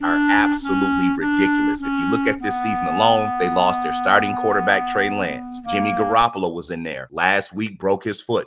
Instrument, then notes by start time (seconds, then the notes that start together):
clarinet
0.00 D4
0.61 C#4
1.18 D4
1.78 C#4
2.39 B3
5.64 A#3